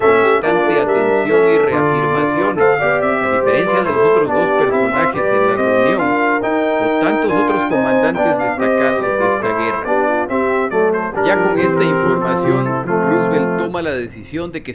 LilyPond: <<
  \new Staff \with { instrumentName = "trumpet" } { \time 4/4 \tempo 4 = 140 e''4 d''4 e''2 | d''2 f''4 e''4 | d''4 c''4 d''4 e''4 | d''4 dis''4 f''4 g''4~ |
g''4 gis''8 g''8 gis''4 g''8 f''8 | dis''4 d''4 c''4 d''4 | e''4 d''8 c''8 ais'4 c''8 ais'8~ | ais'8 a'8 g'8 a'8 f'2 | }
  \new Staff \with { instrumentName = "horn" } { \time 4/4 a'8 g'8 f'4 ais'4 a'4~ | a'4. b'8 c''8 d''4 c''8~ | c''8 b'8 a'4 g'4. c''8 | b'4 c''4 ais'2~ |
ais'2 c''4 d''4 | c''4 b'4 a'4 g'8 f'8 | g'4 a'4 g'2~ | g'8 f'4 e'8 c'2 | }
  \new Staff \with { instrumentName = "trombone" } { \time 4/4 cis'4 d'2 cis'4 | f'2 a'8 g'4.~ | g'8 f'8 e'4 d'4 e'8 f'8 | g'2 f'4 dis'4~ |
dis'4 f'4 dis'4 d'4 | g'4. f'8 e'4 d'4 | c'4 a4 d'4 c'4~ | c'2 a2 | }
  \new Staff \with { instrumentName = "tuba" } { \time 4/4 a4 ais8 a8 g4 a4 | d4 d'4 a8 b8 c'4 | g4 a4 b4 c'4 | g4 c'4 d'4 dis'4~ |
dis'4 d'4 c'4 b4 | c'4 g4 a4 b4 | c'4 fis4 g8 f8 e4 | f4 c4 f2 | }
>>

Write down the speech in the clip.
constante atención y reafirmaciones, a diferencia de los otros dos personajes en la reunión o tantos otros comandantes destacados de esta guerra. Ya con esta información, Roosevelt toma la decisión de que